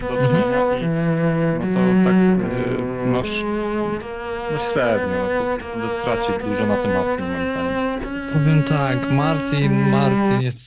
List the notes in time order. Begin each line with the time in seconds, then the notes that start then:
0.01 B3
0.80 E3
1.61 F#3
2.42 B2
3.21 G#3
4.00 A#3
4.79 B3
5.60 A#3
6.40 B3
7.18 C4
8.03 C#4
9.61 G3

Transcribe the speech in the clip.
do Mhm. czynienia i no to tak y, no, no średnio, no kurde, traci dużo na tym Martin moim zdaniem. Powiem tak, Martin, Martin jest